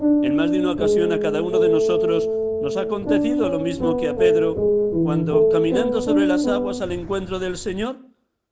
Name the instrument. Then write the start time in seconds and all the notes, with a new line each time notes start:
tuba
0.00 D4
0.78 G#3
1.50 A3
3.06 D4
3.41 C#4
3.80 B3
4.17 A3
4.56 G#3
4.91 E3
5.31 A3
5.71 B3
6.06 D4
6.43 B3